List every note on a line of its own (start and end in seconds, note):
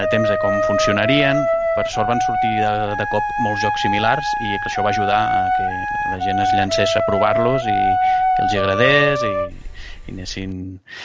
0.00 0.94 D#5
0.94 1.89 E5
1.90 2.85 F#5
2.85 4.73 G#5
4.73 5.68 F#5
5.68 6.15 G#5
6.18 6.65 F#5
6.68 7.61 E5
7.61 8.55 F#5
8.55 9.50 D5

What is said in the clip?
de temps de com funcionarien, per sort van sortir de, de cop molts jocs similars i això va ajudar a que la gent es llancés a provar-los i, i els agradés i, i, anessin,